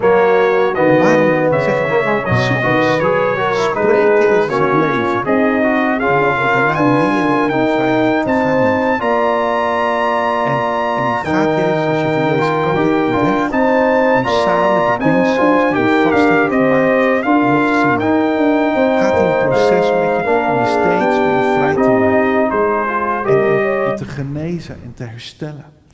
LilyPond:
<<
  \new Staff \with { instrumentName = "trumpet" } { \time 4/4 \tempo 4 = 80 cis''4 dis''4 e''4 dis''4 | cis''4 b'4 cis''4 dis''4 | f''4 gis''4 g''4 a''4 | ais''2. g''4~ |
g''2 a''4 ais''4 | gis''4 g''8 f''8 dis''4 f''4 | g''2 f''2 | g''4 dis''4 c''4 dis''4 | }
  \new Staff \with { instrumentName = "horn" } { \time 4/4 fis'2 cis''4. b'8~ | b'8 ais'8 gis'4 fis'8 f'8 dis'4 | gis'8 ais'8 b'8 ais'4. c''4 | d''2. ais'4~ |
ais'2 c''4 d''4 | c''4 ais'4 c''4 ais'4~ | ais'4 c''2 ais'8 gis'8 | g'2 gis'4 ais'8 cis''8 | }
  \new Staff \with { instrumentName = "trombone" } { \time 4/4 ais4 b4. ais16 gis16 fis8 fis'8 | gis'8 fis'16 e'16 dis'4 cis'4 gis'8 fis'8 | f'2 dis'2 | f'2. dis'4~ |
dis'8 f'8 g'8 f'8 dis'4 f'4 | dis'8 f'8 g'2 f'4 | dis'2. d'4~ | d'4 dis'4. f'8 g'4 | }
  \new Staff \with { instrumentName = "tuba" } { \time 4/4 fis4 dis4 cis4 b,8 dis8 | fis4 gis4 ais4 c'4 | cis'4 d'4 dis'4 c'4 | ais2. dis4~ |
dis4 dis'8 d'8 c'4 ais4 | c'8 d'8 dis'8 d'8 c'4 d'4 | dis'8 d'8 c'8 ais8 gis4 ais4 | b4 c'4 gis4 g4 | }
>>